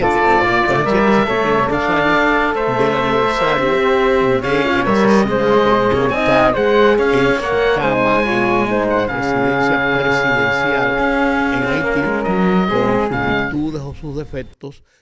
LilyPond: <<
  \new Staff \with { instrumentName = "oboe" } { \time 4/4 \tempo 4 = 142 d''2 e''2 | f''2 e''2~ | e''2~ e''8 f''4 e''8 | dis''2~ dis''8 gis''4 fis''8~ |
fis''8 f''4 fis''4 gis''4.~ | gis''4 fis''8 f''2~ f''8~ | f''1~ | f''4 dis''2 f''4 | }
  \new Staff \with { instrumentName = "flute" } { \time 4/4 a'4 d''2 cis''4 | d''2 c''2~ | c''2~ c''8 cis''4.~ | cis''8 c''4. cis''8 dis''4 c''8~ |
c''8 cis''2 c''4 cis''8~ | cis''8 c''4 gis'2~ gis'8~ | gis'1 | ais'2 gis'2 | }
  \new Staff \with { instrumentName = "horn" } { \time 4/4 f'2 ais'4 a'4~ | a'1~ | a'8 g'2 gis'8 f'8 ais'8~ | ais'8 gis'2 dis'4 gis'8~ |
gis'4. ais'4 dis'4 f'8~ | f'8 dis'4 cis'2~ cis'8~ | cis'1~ | cis'2 c'4 gis4 | }
  \new Staff \with { instrumentName = "cello" } { \time 4/4 d'8 c'8 ais8 a8 g4 a4 | d'2 a2 | ais8 c'2 cis'4 g8~ | g8 gis4. ais8 c'4 gis8~ |
gis8 cis'4 ais4 gis4.~ | gis4. cis2~ cis8~ | cis2 cis'4. c'8 | ais8 gis8 fis4 gis4 cis4 | }
>>